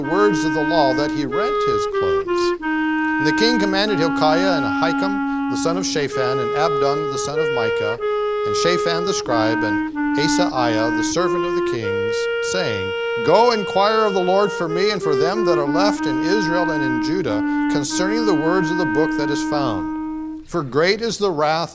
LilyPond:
\new Staff \with { instrumentName = "clarinet" } { \time 4/4 \tempo 4 = 94 dis'2 gis'4 g'8 f'8 | dis'2 cis'2~ | cis'4. gis'2 ais'8~ | ais'8 gis'2 dis'4 d'8~ |
d'8 dis'4 f'4 ais'4.~ | ais'2. gis'8 g'8 | f'8 d'8 dis'2 d'4 | dis'1 | }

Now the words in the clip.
words of the law that he rent his clothes. And the king commanded Hilkiah and Ahikam the son of Shaphan, and Abdon the son of Micah, and Shaphan the scribe, and Asaiah the servant of the kings, saying, Go inquire of the Lord for me and for them that are left in Israel and in Judah concerning the words of the book that is found. For great is the wrath